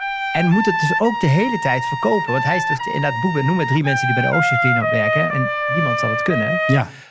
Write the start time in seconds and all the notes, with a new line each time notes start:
0.00 G5
0.51 A5
1.03 A#5
2.27 A5
2.79 A#5
3.83 G5
4.32 F5
4.81 D#5
5.29 D5
6.29 D#5